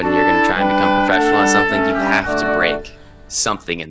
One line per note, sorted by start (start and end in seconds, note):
0.00 0.55 D4
0.00 0.25 F#4
0.00 0.55 A4
0.00 0.56 A5
0.25 0.53 E4
0.55 1.11 G3
0.55 1.67 D4
0.55 1.11 B4
0.55 1.09 G5
1.09 1.37 A3
1.09 1.93 A4
1.09 1.65 F#5
1.37 1.65 G3
1.67 1.96 A3
1.67 2.23 C#4
1.67 2.24 E5
1.93 2.24 G2
1.93 2.21 G4
2.23 2.81 D3
2.23 2.80 A3
2.23 2.79 F#4
2.23 2.81 D5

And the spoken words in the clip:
and you're going to try and become professional at something, you have to break something in